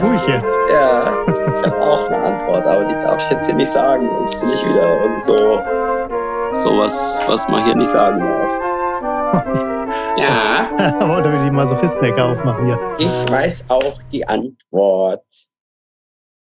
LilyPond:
<<
  \new Staff \with { instrumentName = "flute" } { \time 4/4 \tempo 4 = 143 f''4 c''4 d''4 dis''4 | f''2 g''2~ | g''4. ais''4 gis''4.~ | gis''8 f''2 cis''4 dis''8~ |
dis''8 f''4 g''4 f''4 g''8~ | g''8 a''4 g''8 f''8 e''4 a''8~ | a''4 g''8 fis''2 d''8~ | d''4 cis''2 b'4 | }
  \new Staff \with { instrumentName = "flute" } { \time 4/4 a'8 ais'8 c''4 ais'2 | c''4 ais'2.~ | ais'2~ ais'8 c''4.~ | c''8 gis'8 ais'8 c''4 ais'4. |
gis'4. cis''4 d''4 c''8~ | c''4. d''4 c''8 ais'8 a'8~ | a'2 b'8 cis''4 b'8 | ais'8 b'4 ais'16 gis'16 ais'4 fis'4 | }
  \new Staff \with { instrumentName = "trombone" } { \time 4/4 c'4 f'2 dis'4~ | dis'4 d'4 dis'2~ | dis'1~ | dis'8 cis'4 c'4 f'4 dis'8~ |
dis'8 cis'8 dis'8 e'4 gis'4 g'8~ | g'8 f'4 d'4 g'4 e'8~ | e'4. d'4 cis'4 fis'8~ | fis'8 g'4 e'8 cis'8 fis'16 e'16 dis'4 | }
  \new Staff \with { instrumentName = "tuba" } { \time 4/4 f8 g8 a4 ais8 gis8 g4 | gis4 ais4 dis2 | dis'4. g4 gis4.~ | gis8 cis'4 a4 ais4 c'8~ |
c'8 cis'2 d'4 e'8~ | e'8 f'4 b4 c'4 cis'8~ | cis'4. d'4 ais4 b8~ | b8 g8 e8 cis8 fis4 b,4 | }
>>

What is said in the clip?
ruhig jetzt. Ja, ich habe auch eine Antwort, aber die darf ich jetzt hier nicht sagen, sonst bin ich wieder irgend so sowas, was man hier nicht sagen darf. Ja, Wollte wir die Masochistin-Ecke aufmachen hier. ich weiß auch die Antwort.